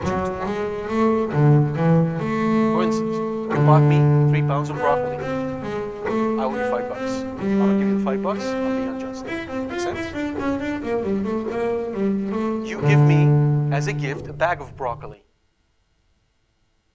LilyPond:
\new Staff \with { instrumentName = "double bass" } { \time 4/4 \tempo 4 = 136 fis4 gis4 a4 d4 | e4 a2. | d2~ d8. b4 c'16~ | c'8. gis4 a4 b4 c'16~ |
c'8. g2~ g16 c'4~ | c'4 e'8 c'8 f'8 e'8 d'8 cis'8 | d'8 ais8 g8 a8 ais4 g4 | a4 d2. | }